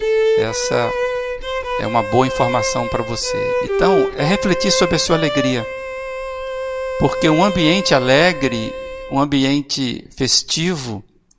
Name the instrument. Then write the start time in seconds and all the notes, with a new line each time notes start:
violin
0.00 A4
0.46 B4
1.41 C5
1.63 B4
1.83 C5
3.22 B4
3.67 G4
4.17 C5
5.07 D5
5.55 C5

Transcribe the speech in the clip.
Essa é uma boa informação para você. Então, é refletir sobre a sua alegria. Porque um ambiente alegre, um ambiente festivo,